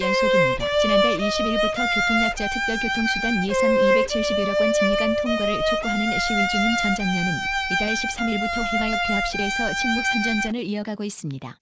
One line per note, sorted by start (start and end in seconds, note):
0.00 0.58 C5
0.60 1.18 D5
1.18 1.75 D#5
1.75 2.33 F5
2.36 3.48 G5
3.48 4.06 C5
4.09 5.25 D5
5.25 5.83 D#5
5.83 6.98 F5
6.98 8.15 G5
8.17 9.32 F5
9.32 10.49 G5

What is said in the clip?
연속입니다. 지난달 20일부터 교통약자 특별교통수단 예산 271억 원 증액안 통과를 촉구하는 시위 중인 전 장년은 이달 13일부터 해화역 대합실에서 침묵 선전전을 이어가고 있습니다.